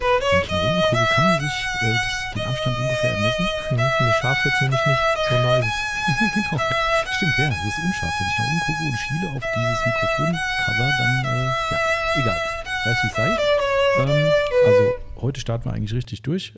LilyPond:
\new Staff \with { instrumentName = "violin" } { \time 4/4 \tempo 4 = 128 b'8 cis''8 dis''4 e''4 fis''4~ | fis''4 dis''2. | e''4 fis''4 e''4 dis''4 | gis''2 e''4 fis''4 |
gis''1 | e''2 fis''2 | e''2. fis''4 | e''8 d''8 cis''4 d''4 b'4 | }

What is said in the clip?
wenn ich nach unten gucke, kann man sich äh, das, den Abstand ungefähr ermessen. Hm, nee, scharf wird es nämlich nicht. So nah ist es. genau. Stimmt, ja, es ist unscharf. Wenn ich nach unten gucke und schiele auf dieses Mikrofoncover, dann, äh, ja, egal. Sei es wie es sei. Ähm, also heute starten wir eigentlich richtig durch.